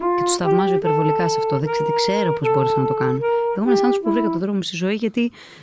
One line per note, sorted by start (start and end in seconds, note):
0.00 0.40 F4
0.43 0.81 G4
0.81 1.61 A4
1.63 2.40 A#4
2.40 3.18 A4
3.18 3.58 A#4
3.63 4.00 G4
4.00 4.40 E4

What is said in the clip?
Και τους θαυμάζω υπερβολικά σε αυτό. Δεν ξε- δεν ξέρω πώς μπόρεσαν να το κάνουν. Εγώ είμαι ένα άνθρωπο που βρήκα τον δρόμο μου στη ζωή γιατί